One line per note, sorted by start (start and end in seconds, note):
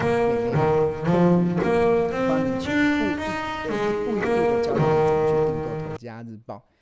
0.00 0.53 A#3
0.54 1.06 D#3
1.06 1.59 F3
1.63 2.11 A#3
2.11 2.64 C4
2.65 3.18 D4
3.18 3.69 D#4
3.69 4.22 G#3
4.23 4.76 A#3
4.78 5.97 D#3